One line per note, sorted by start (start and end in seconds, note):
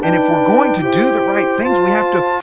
0.00 0.81 D4
0.00 0.81 D#4
0.00 0.81 B4
0.00 1.64 G5
0.81 1.62 E4
0.81 1.62 G4
0.81 2.41 C5
1.63 2.41 F4
1.63 2.41 A5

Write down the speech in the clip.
And if we're going to do the right things, we have to,